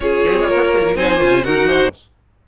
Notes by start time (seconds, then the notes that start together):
0.00 C#4 F4 G#4 C#5
0.27 C4
0.47 A#3 A#4
0.95 C4 D#4 C5 G#5
1.18 C#4 F4
1.43 D#4 F#4 A#4 F#5
1.67 C5